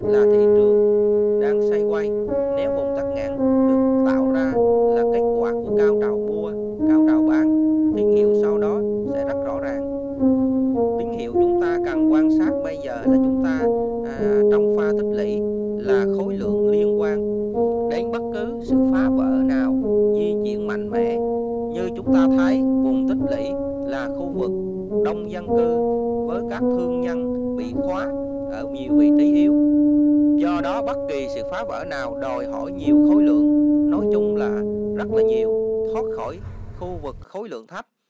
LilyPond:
\new Staff \with { instrumentName = "tuba" } { \time 4/4 \tempo 4 = 53 gis2 cis'4 c'4 | ais4 gis4 dis'4 gis4 | cis'4 c'8 ais8 f'8 dis'8 cis'8 c'8 | ais8 gis4. g8 gis4 ais8~ |
ais8 c'4 gis4 ais4 c'8~ | c'8 cis'4 fis8 gis8 ais4 b8~ | b8 cis'4 d'4. cis'4~ | cis'4 d'4 gis4 a4 | }